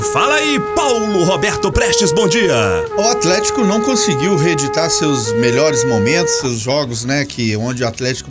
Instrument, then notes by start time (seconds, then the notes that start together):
trombone
0.00 G#4
1.72 A#4
2.90 G#4
5.24 A#4